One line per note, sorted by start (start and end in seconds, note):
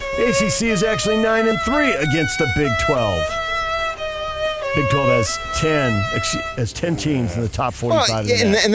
0.00 0.61 C#5
0.66 1.32 D#5
1.33 1.98 E5
1.98 2.63 F#5
2.63 2.96 E5
2.96 3.29 D#5
3.29 3.95 E5
3.97 4.62 D#5
4.62 5.25 C#5
5.25 6.57 E5